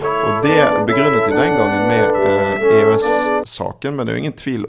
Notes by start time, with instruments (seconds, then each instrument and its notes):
0.00 tuba A3, trombone E4, horn A4, trumpet C#5
0.42 tuba B3, trombone D4, trumpet D5
0.68 horn G#4
0.86 tuba C#4, trombone E4, horn A4, trumpet E5
1.30 tuba D4, trombone D4, trumpet F#5
1.50 tuba C#4
1.70 tuba B3, horn B4
1.94 tuba A3
2.13 tuba G3, trumpet E5
2.58 tuba A3, trombone C#4, horn A4
3.01 tuba B3, trombone D4, trumpet D5
3.22 horn G#4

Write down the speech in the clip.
Og det begrunnet de den gangen med eh, EØS-saken, men det er jo ingen tvil